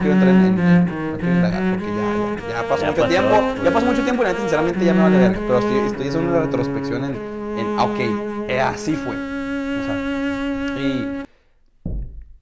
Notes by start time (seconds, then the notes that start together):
0.00 F#3
0.56 F3
0.89 D#3
1.21 F3
1.51 F#3
1.78 G#3
2.38 A#3
2.97 C4
3.56 C#4
4.14 A#3
4.74 F#3
5.34 G#3
5.95 C#3
7.13 G#3
8.90 C#4